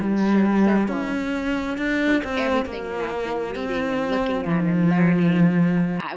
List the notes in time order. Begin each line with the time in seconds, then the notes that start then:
0.00 G3
0.88 C#4
1.77 D4
2.23 C4
2.65 A#3
3.55 C4
4.45 F3